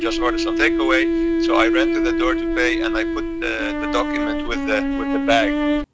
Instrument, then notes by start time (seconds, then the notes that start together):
viola
0.00 E4
3.58 D4
4.52 C#4
5.39 D4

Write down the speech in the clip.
Just order some takeaway. So I ran to the door to pay and I put the, the document with the with the bag.